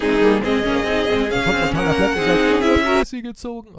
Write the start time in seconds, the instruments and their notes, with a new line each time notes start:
0.00 cello G#3, viola C4, violin D#4 G#4
0.20 cello G3, viola A#3
0.43 cello G#3, viola C4, violin G#4 D#5
0.62 cello A#3, viola C#4
0.84 cello C4, viola D#4
1.08 cello G#3, viola C4
1.30 cello C#4, viola C#4, violin F5
1.51 cello C4
1.74 cello A#3, violin A#4 F#5
2.15 cello C4, viola D#4, violin G#4
2.61 cello C#4, viola E4, violin E5
2.83 viola F#4, violin A#4